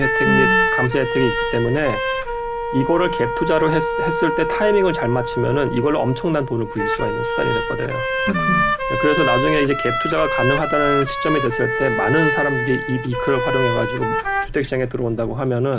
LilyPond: \new Staff \with { instrumentName = "oboe" } { \time 4/4 \tempo 4 = 133 a'2 ais'2 | c''4 ais'2.~ | ais'1~ | ais'2. a'8 ais'8~ |
ais'4. c''4 d''4 c''8~ | c''4. e''4 c''4 e''8~ | e''8 cis''4 a'2~ a'8~ | a'4 b'2 a'8 g'8 | }